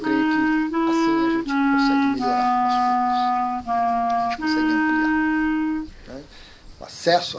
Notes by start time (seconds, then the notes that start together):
0.00 D#4
0.70 E4
1.45 C#4
2.17 B3
3.64 A#3
4.38 D#4